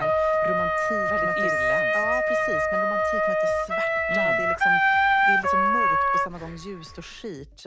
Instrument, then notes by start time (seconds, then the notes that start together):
trumpet
0.00 D#5
3.69 E5
4.59 G5
5.43 C#5